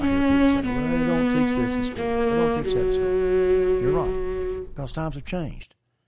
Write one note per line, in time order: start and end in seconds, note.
0.00 0.63 C#4
0.63 1.95 B3
1.98 2.63 A#3
2.64 4.62 F#3